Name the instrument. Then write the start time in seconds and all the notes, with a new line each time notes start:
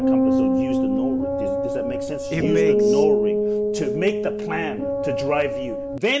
tuba
0.00 C4
1.18 C#4
2.42 G#3
4.78 C#4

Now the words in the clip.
comfort zone. Use the no ring. Does, does that make sense? It Use makes... the no ring to make the plan to drive you. Then